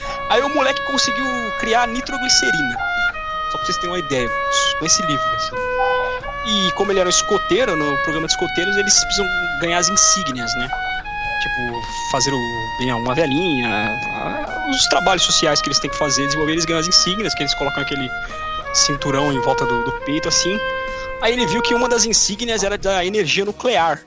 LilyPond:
\new Staff \with { instrumentName = "oboe" } { \time 4/4 \tempo 4 = 87 cis''2. fis''4 | f''8 dis''4. cis''4 dis''4 | b'4 cis''4 dis''4 cis''4 | fis''4 f''4 dis''4 f''8 fis''8 |
gis''4 ais''2 gis''4~ | gis''4 fis''8 f''8 dis''4 cis''4 | dis''4 f''4. dis''8 cis''8 c''8 | ais'4 c''2 ais'4 | }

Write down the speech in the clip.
Aí o moleque conseguiu criar nitroglicerina. Só pra vocês terem uma ideia, com esse livro, assim. E como ele era um escoteiro, no programa de escoteiros, eles precisam ganhar as insígnias, né? Tipo, fazer o, bem a uma velhinha, os trabalhos sociais que eles têm que fazer, desenvolver, eles ganham as insígnias, que eles colocam aquele cinturão em volta do, do peito, assim. Aí ele viu que uma das insígnias era da energia nuclear.